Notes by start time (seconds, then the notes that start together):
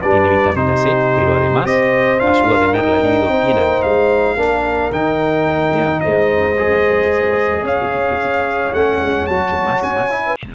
0.00 G3 D4 B4 D5
0.55 C3 D#4 G4 C5
1.63 C4 G4 C5 D#5
2.19 D4 F4 F5
2.45 A#4
2.73 D#4 G5
3.02 D4
3.27 C4 C5
3.56 A#3
3.82 G#3 F5
4.36 A#3 D4 A#4
4.91 D#3 D#4 G5
6.00 G#3 C5 D#5
6.57 G#4
7.62 C#4 C#5 F5
8.73 A3 C#4 F#5
9.00 G#3
9.26 F#3 F#4 A5
9.82 C#4 G#5
10.10 E4
10.26 B4